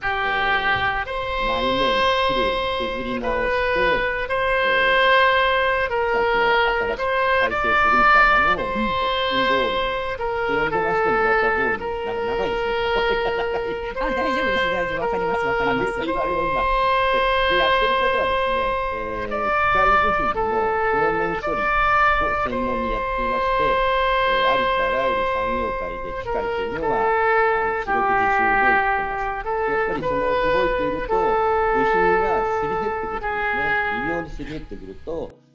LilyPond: \new Staff \with { instrumentName = "oboe" } { \time 4/4 \tempo 4 = 56 g'4 c''2 b'4 | c''4. ais'4 c''8 d''4 | c''4. ais'8 a'4 ais'4~ | ais'4 c''4 ais'4 c''4~ |
c''2 d''4 a'4 | d''4 c''2.~ | c''8 ais'8 a'4 g'4. a'8 | b'4 a'2 gis'4 | }